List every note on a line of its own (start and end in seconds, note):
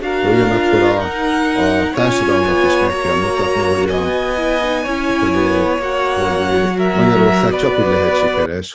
0.00 0.96 D4
0.00 0.49 F#4
0.00 1.93 A#4
0.00 0.99 F5
0.49 0.96 F4
0.96 1.93 D#4
0.96 1.96 F#5
1.93 2.44 C#4
1.93 2.90 F4
1.93 3.86 C#5
1.93 2.89 G#5
2.46 2.92 B3
2.89 3.89 A#3
2.89 4.35 F#4
2.89 3.86 A#5
3.88 4.86 B3
3.88 4.83 D#5
3.88 5.81 G#5
4.36 4.60 E4
4.62 4.86 D#4
4.83 5.33 C#4
4.83 5.80 E4
4.83 6.76 C#5
5.33 5.78 B3
5.78 6.50 A#3
5.78 8.46 F#4
5.78 6.78 F#5
6.56 7.49 F#3
6.77 7.50 A#4
6.77 7.51 E5
7.49 8.46 B3
7.49 8.46 B4
7.49 8.46 D5